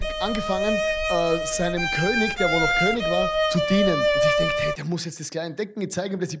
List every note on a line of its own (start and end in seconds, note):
0.01 1.76 D#5
1.76 2.35 G5
2.36 2.96 F5
2.99 3.56 D#5
3.56 4.75 D5